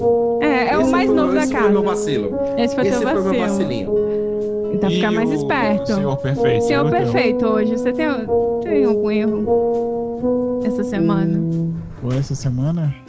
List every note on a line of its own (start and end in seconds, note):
0.00 0.77 A#3
0.77 1.53 C4
1.53 2.30 G#3
2.31 3.85 C#4
3.85 5.58 G#3
5.59 6.36 C#4
6.36 7.12 A#3
7.12 8.27 B3
8.27 8.66 A#3
8.66 9.43 G#3
9.46 10.21 A#3
10.21 10.94 B3
10.94 11.71 E3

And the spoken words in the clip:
É, é o Esse mais foi- novo da esse foi casa. meu vacilo. Esse foi esse teu foi vacilo. meu vacilinho. Então E ficar mais o esperto. Senhor perfeito. Senhor o perfeito hoje. Você tem, tem algum erro essa semana? Pô, essa semana.